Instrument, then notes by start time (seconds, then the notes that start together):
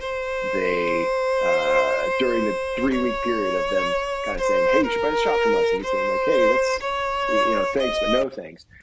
violin
0.00 C5
2.92 C#5
4.37 C5
4.83 A#4
5.82 C5
6.80 C#5
7.79 D#5